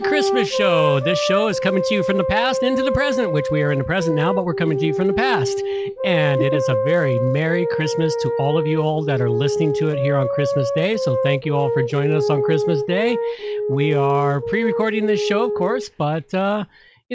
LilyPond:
\new Staff \with { instrumentName = "horn" } { \time 4/4 \tempo 4 = 121 g'4 c''4 d''4 c''4~ | c''1 | b'4 g'2. | c''2. ais'4~ |
ais'2 gis'2 | cis''2 c''4 ais'4 | gis'2 ais'4 gis'4~ | gis'4 ais'4 gis'2 | }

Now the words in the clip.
Christmas show. This show is coming to you from the past into the present, which we are in the present now, but we're coming to you from the past. And it is a very Merry Christmas to all of you all that are listening to it here on Christmas Day. So thank you all for joining us on Christmas Day. We are pre-recording this show, of course, but uh you